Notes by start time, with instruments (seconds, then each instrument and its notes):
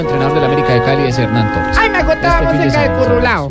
0.00 bassoon A#3, clarinet F#4, oboe C#5, flute F#5
1.08 bassoon C4, clarinet D#4, oboe G#4, flute G#5
2.19 bassoon C#4, clarinet C#4, flute E5
2.74 bassoon B3, clarinet D#4